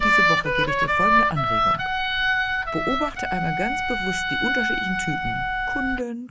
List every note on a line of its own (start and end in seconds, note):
0.00 0.43 D5
0.44 0.66 B4
0.66 0.87 C#5
0.87 1.31 D5
1.35 1.78 E5
1.78 2.66 F#5
2.66 3.10 E5
3.15 6.01 F#5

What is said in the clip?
diese Woche gebe ich dir folgende Anregung. Beobachte einmal ganz bewusst die unterschiedlichen Typen, Kunden,